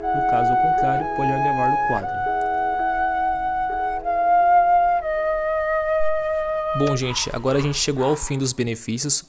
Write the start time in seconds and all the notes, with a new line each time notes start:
0.00 F#5
1.00 G#5
2.01 F#5
4.02 F5
5.01 D#5